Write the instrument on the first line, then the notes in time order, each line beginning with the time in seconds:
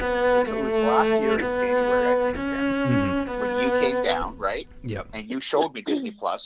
cello
0.00 B3
0.45 A3
1.40 B3
2.35 C#4
3.27 B3